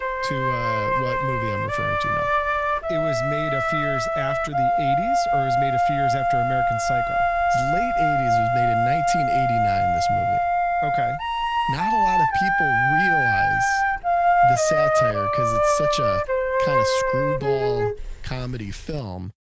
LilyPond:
\new Staff \with { instrumentName = "flute" } { \time 4/4 \tempo 4 = 107 c''2. d''4~ | d''4 e''2. | f''1~ | f''1~ |
f''1 | ais''4 a''4 g''2~ | g''4 f''4 dis''4 d''4~ | d''4 c''2 gis'4 | }